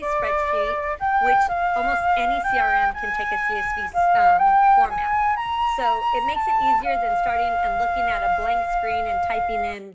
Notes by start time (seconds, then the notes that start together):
0.00 D5
0.99 G5
1.48 F5
2.43 G5
2.93 G#5
3.93 F5
4.38 G5
4.89 G#5
5.36 A#5
6.34 A5
6.83 F5